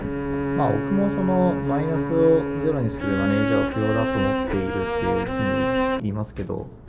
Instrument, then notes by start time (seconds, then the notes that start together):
cello
0.00 C#3
3.00 C#4
3.72 C4
4.52 A#3
5.27 C4